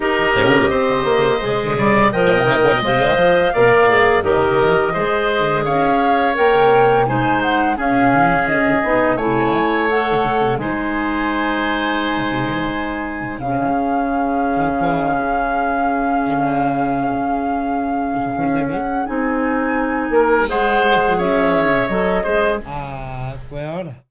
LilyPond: <<
  \new Staff \with { instrumentName = "flute" } { \time 4/4 \tempo 4 = 85 dis''2. g''4 | f''2 dis''2 | f''4 g''4 gis''8 fis''8 f''4 | dis''4 gis''4 fis''4 gis''4~ |
gis''2. f''4~ | f''1~ | f''2~ f''8 fis''8 gis''4~ | gis''4 fis''4 e''4 dis''4 | }
  \new Staff \with { instrumentName = "oboe" } { \time 4/4 ais'4 c''4. d''8 dis''4~ | dis''4 d''4 ais'4 c''4 | cis''2 c''4 gis'4~ | gis'4 cis''2 c''4~ |
c''2. gis'4~ | gis'1~ | gis'1~ | gis'8 ais'8 c''4 cis''4. c''8 | }
  \new Staff \with { instrumentName = "clarinet" } { \time 4/4 g'2 gis'4 ais'4 | c''4 ais'8 gis'8 g'4 gis'4~ | gis'4 ais'4 dis'4 cis'4~ | cis'8 dis'8 e'4 a'4 dis'4~ |
dis'2. cis'4~ | cis'1~ | cis'2. dis'4~ | dis'4 gis'2 a'8 gis'8 | }
  \new Staff \with { instrumentName = "bassoon" } { \time 4/4 dis'8 cis'8 c'8 ais8 gis8 g8 f8 dis8 | gis8 f8 ais4 dis4 gis4 | cis'4 ais4 gis4 cis'4~ | cis'8 b8 a2 gis4~ |
gis2. cis4~ | cis1~ | cis2 cis'4 c'4~ | c'8 ais8 gis4 cis'4 fis8 gis8 | }
>>